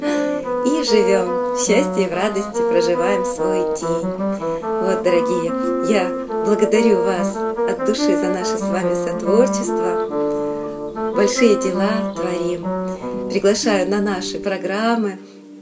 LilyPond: \new Staff \with { instrumentName = "bassoon" } { \time 4/4 \tempo 4 = 143 d'4 b4 ais4 b4 | fis4 gis4 ais4 b4 | dis4 e8 fis8 g8 e8 a4 | b4 c'2 a4 |
ais4 g8 a8 ais8 c'8 d'4 | a8 g8 f4 g4 a4 | d2 a8 b8 c'4 | g4 e4 fis4 b,4 | }